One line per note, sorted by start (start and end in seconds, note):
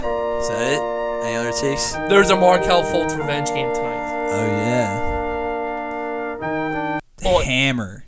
0.00 1.93 A#3
0.00 1.90 F4
0.00 1.91 D5
0.00 1.93 A#5
1.90 2.24 D#3
1.90 3.18 D#4
1.90 7.00 A#4
1.90 3.19 G5
2.24 2.56 F3
2.57 2.89 G3
2.90 3.19 D#3
3.19 6.38 A#3
3.19 6.39 D4
3.19 6.38 F5
6.39 7.00 D#3
6.39 6.71 D#4
6.39 7.00 G5
6.71 7.00 D4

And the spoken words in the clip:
is that it? Any other takes? There's a Markelle Fultz revenge game tonight. Oh yeah. Oh, Hammer.